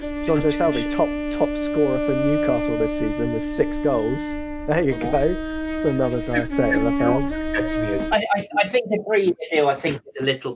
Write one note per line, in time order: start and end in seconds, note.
0.00 4.86 D4
4.89 6.49 D#4
6.49 7.30 C#4
7.30 8.11 D#4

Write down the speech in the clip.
Jonjo Shelvey, top top scorer for Newcastle this season with six goals. There you go. It's another dire state of affairs. Gets me is I, I, I think the three-year deal I think is a little